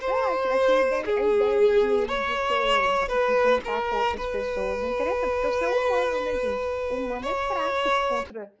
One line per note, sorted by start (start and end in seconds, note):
0.00 1.03 C5
1.05 2.08 G#4
2.08 3.08 C#5
3.08 3.60 B4
3.64 4.16 A#4
4.17 7.22 B4
7.22 8.25 C#5